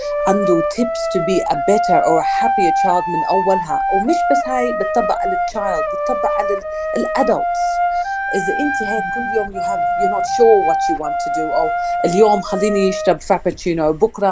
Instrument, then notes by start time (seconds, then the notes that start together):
flute
0.00 D5
0.75 E5
1.51 F5
2.20 G5
2.92 A5
3.68 G5
4.06 F5
4.42 D#5
5.14 F5
5.53 D#5
5.86 D5
6.61 D#5
7.34 F5
8.03 G5
9.53 F5
10.26 G5
11.02 F5
12.44 D#5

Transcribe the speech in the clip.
عنده tips to be a better or a happier child من أولها. ومش بس هاي بتطبق على الchild بتطبق على ال- الادults إذا أنت هيك كل يوم you have you're not sure what you want to do. أو اليوم خليني أشرب فرابتشينو بكرة